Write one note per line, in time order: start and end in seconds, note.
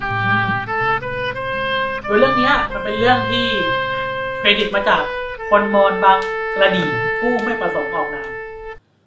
0.00 0.66 G4
0.66 1.00 A4
1.01 1.34 B4
1.34 2.01 C5
2.03 2.69 D5
2.69 4.71 C5
4.71 5.38 B4
5.38 8.75 A4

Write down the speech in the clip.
อืมโดยเรื่องเนี้ยมันเป็นเรื่องที่เครดิตมาจากคนมอญบางกระดี่ผู้ไม่ประสงค์ออกนาม